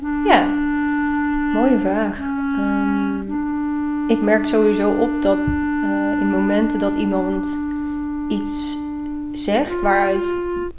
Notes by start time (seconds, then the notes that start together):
0.00 D4
2.16 C#4
3.26 D4
9.66 F4